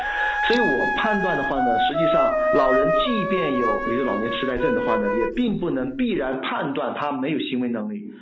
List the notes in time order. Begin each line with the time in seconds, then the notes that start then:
0.00 G#5
1.53 F#5
1.93 E5
2.30 D#5
3.04 C#5
4.58 B4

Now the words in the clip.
所以我判断的话呢，实际上老人即便有比如老年痴呆症的话呢，也并不能必然判断他没有行为能力。